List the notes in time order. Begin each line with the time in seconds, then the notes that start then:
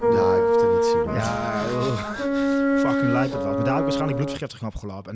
0.00 A#3
1.05 G#3
2.18 C#4
3.30 C#3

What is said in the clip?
Hoe, Ja, eh, ik hoef dat niet te zien hoor. ja, oh, fucking lijp het was. Maar daar heb ik waarschijnlijk bloedvergiftiging opgelopen.